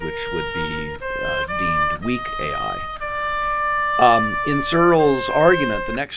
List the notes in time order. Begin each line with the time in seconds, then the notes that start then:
0.00 A#4
1.00 C5
1.47 D5
2.01 D#5
3.00 D5
4.98 C5